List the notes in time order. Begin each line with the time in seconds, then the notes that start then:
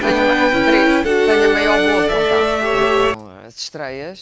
0.00 B3 D4 B4 G5
0.51 C#4 E4
1.03 D4 F#4 A4 F#5
1.30 G4
1.56 A4 D5
2.08 A3 E5
2.60 G4 C#5